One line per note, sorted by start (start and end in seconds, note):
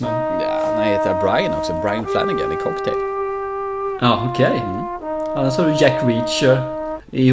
0.02 2.02 D#4
2.03 4.02 G4
4.02 5.00 F4
5.00 7.00 D#4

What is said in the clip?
Men... Ja, han heter Brian också. Brian Flanagan i Cocktail. Ja, okej. Mm. Annars har du Jack Reacher. I